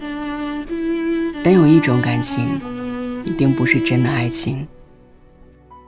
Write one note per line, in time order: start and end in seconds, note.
0.00 0.65 D4
0.69 1.33 E4
1.33 2.26 D4
2.26 2.58 C#4
2.60 3.24 B3
3.24 4.53 E4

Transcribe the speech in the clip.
但有一种感情，一定不是真的爱情。